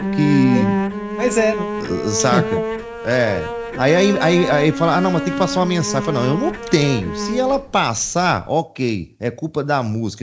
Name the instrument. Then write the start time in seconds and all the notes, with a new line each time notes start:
cello
0.00 G3
0.90 G#3
1.86 A3
2.79 A#3
3.75 C4
4.68 C#4
5.60 G#3
6.55 A#3
7.02 G#3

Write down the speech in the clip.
que Mas é, né? Saca? é. Aí, aí, aí, aí fala, ah, não, mas tem que passar uma mensagem. Fala, não, eu não tenho. Se ela passar, ok, é culpa da música.